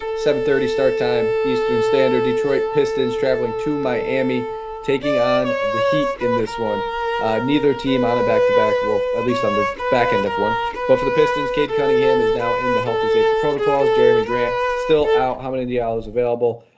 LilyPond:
\new Staff \with { instrumentName = "violin" } { \time 4/4 \tempo 4 = 126 a'1~ | a'1~ | a'2~ a'8 d''4 cis''8~ | cis''4 b'8 ais'2~ ais'8~ |
ais'8 b'2. cis''8~ | cis''8 b'4 ais'4 b'4.~ | b'8 a'4. b'4 a'4~ | a'8 gis'8 a'4 b'4. a'8 | }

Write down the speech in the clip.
7:30 start time Eastern Standard. Detroit Pistons traveling to Miami, taking on the Heat in this one. Uh, neither team on a back-to-back. Well, at least on the back end of one. But for the Pistons, Cade Cunningham is now in the health and safety protocols. Jerami Grant still out. Hamidou Diallo is available.